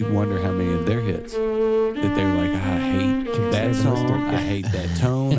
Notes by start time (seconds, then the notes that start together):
0.00 A#3
1.32 A3
1.95 D4
2.61 C4
3.26 A#3
3.60 C4
3.94 D4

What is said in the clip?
You wonder how many of their hits that they're like, I hate Can't that stand to listen to song. I hate that tone.